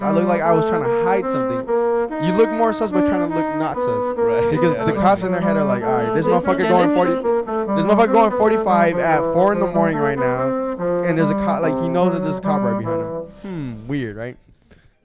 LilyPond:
\new Staff \with { instrumentName = "bassoon" } { \time 4/4 \tempo 4 = 145 g4 a4 ais4 c'4 | ais4 dis'2 d'4 | dis'4 b4 ais4 b8 a8 | g8 fis8 g4 a4 b8 cis'8 |
a8 d'8 c'8 ais8 a8 g4 c'8 | b8 a8 g8 f8 e4 f8 g8 | a8 b8 c'4 f4 g4 | c4 fis4 g4 e4 | }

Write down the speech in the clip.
I looked like I was trying to hide something. You look more sus, but trying to look not sus. Right. Because yeah, the cops in their head are like, all right, Mm, this, this motherfucker going 40. This motherfucker going 45 at four in the morning right now, and there's a cop. Like he knows that there's a cop right behind him. Hmm, weird, right?